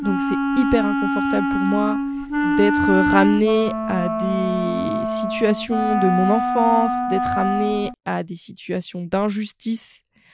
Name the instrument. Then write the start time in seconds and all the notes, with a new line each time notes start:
clarinet
0.00 C#4
2.29 D4
3.43 A3
5.68 B3